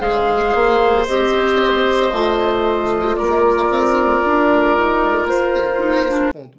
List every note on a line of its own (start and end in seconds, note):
0.00 0.53 G#3
0.00 1.06 G#4
0.00 3.16 C5
0.00 1.06 F5
0.54 1.07 A#3
1.07 2.12 C4
1.07 2.12 G4
1.07 3.16 D#5
2.12 3.17 A3
2.12 5.79 F4
3.16 3.69 A#3
3.16 6.32 A#4
3.16 5.26 D5
3.69 4.22 C4
4.25 4.78 D4
4.78 5.27 D#4
5.27 6.32 F4
5.27 6.32 C5
5.79 6.05 D#4
6.09 6.32 D4